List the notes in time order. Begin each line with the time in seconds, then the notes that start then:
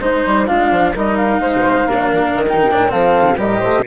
0.00 G#3 D#4 C5
0.26 G3
0.46 G#3 D4 F4 F5
0.71 F3
0.94 G3 D#4 A#4 D#5
1.16 F5
1.39 G#3 C5
1.85 A#3 D4 A#4
2.34 D#3
2.48 D#4 G5
2.70 D4
2.88 F3 C4 A4 F5
3.37 G3 G4 A#4 D#5
3.59 A3 C5